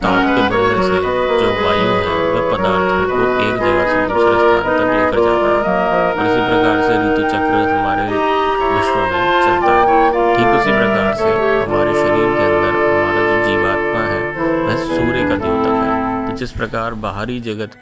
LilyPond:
<<
  \new Staff \with { instrumentName = "flute" } { \time 4/4 \tempo 4 = 117 fis''4 cis''4 dis''2 | cis''2 dis''2 | d''4 dis''4 d''4 dis''4 | fis''2 g''4.~ g''16 ais''16~ |
ais''4.~ ais''16 a''4 g''4 f''16~ | f''8. e''2 d''4~ d''16~ | d''1 | c''4 b'4 a'2 | }
  \new Staff \with { instrumentName = "oboe" } { \time 4/4 ais'8 b'8 cis''8 ais'8 b'2~ | b'4 ais'4 b'4 gis'4 | ais'4. gis'8 ais'2~ | ais'2.~ ais'8. dis''16~ |
dis''8. cis''8 c''4. d''8 cis''8 d''16~ | d''4.~ d''16 cis''4 a'4~ a'16~ | a'1~ | a'4 gis'4 e'2 | }
  \new Staff \with { instrumentName = "clarinet" } { \time 4/4 cis'4 fis'2 gis'4~ | gis'4 fis'2 f'8 dis'8 | f'4 dis'4 f'4 ais4 | dis'2.~ dis'8. g'16~ |
g'4.~ g'16 f'4. e'8 f'16~ | f'8. ais'4 a'8 g'8 f'4~ f'16~ | f'1 | e'4. d'8 c'2 | }
  \new Staff \with { instrumentName = "bassoon" } { \time 4/4 fis8 gis8 ais8 fis8 b8 ais8 gis8 fis8 | e4 fis4 b,4 b4 | ais4 b4 ais8 gis8 fis8 f8 | dis2.~ dis8. dis'16~ |
dis'8. e'4 f'4 ais4~ ais16~ | ais16 a8 g4 a4 d4~ d16~ | d1 | e4 e,4 a,2 | }
>>